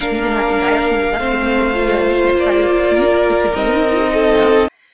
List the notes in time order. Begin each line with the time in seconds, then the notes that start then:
0.00 A#3 D4 A#4 F5
1.18 A3 C4 C5
1.74 F4
2.34 A#3 D5
2.94 A#4
3.50 C4 D#4 D#5
4.13 A4